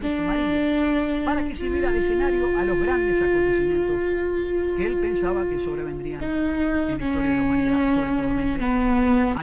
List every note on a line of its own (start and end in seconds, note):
0.02 1.58 D4
1.58 6.18 F4
6.20 6.99 D#4
6.99 8.59 C#4
8.59 9.37 B3